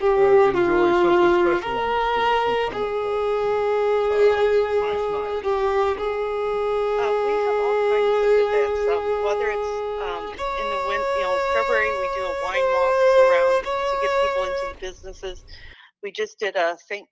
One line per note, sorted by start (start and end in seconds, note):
0.00 0.54 G4
0.54 1.61 F4
1.61 2.70 A#4
2.73 5.42 G#4
5.42 5.97 G4
5.98 10.34 G#4
10.37 12.54 C#5
12.54 13.63 C5
13.64 14.73 C#5